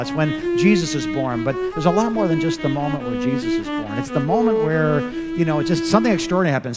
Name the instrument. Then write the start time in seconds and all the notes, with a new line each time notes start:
viola
0.01 C#4
0.22 D#4
0.41 F4
0.84 D#4
1.32 E4
1.49 F#4
1.71 G#4
2.14 E4
2.57 D#4
2.80 C#4
3.00 B3
3.42 E4
3.64 D4
3.86 C#4
4.08 B3
4.27 A3
4.71 B3
5.12 E4